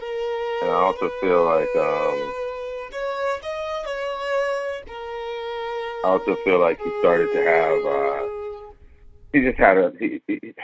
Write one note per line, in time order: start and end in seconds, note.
0.00 0.96 A#4
0.96 2.89 B4
2.92 3.40 C#5
3.42 3.85 D#5
3.85 4.82 C#5
4.87 6.77 A#4
6.77 8.70 G#4